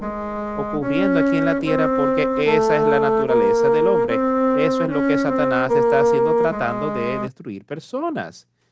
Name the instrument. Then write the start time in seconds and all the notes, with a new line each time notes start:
bassoon
0.00 G#3
0.80 C#4
1.65 C4
2.45 A3
3.26 A#3
4.07 C4
4.89 C#4
5.27 C4
5.68 A#3
6.50 G#3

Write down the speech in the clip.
ocurriendo aquí en la tierra porque esa es la naturaleza del hombre. Eso es lo que Satanás está haciendo tratando de destruir personas.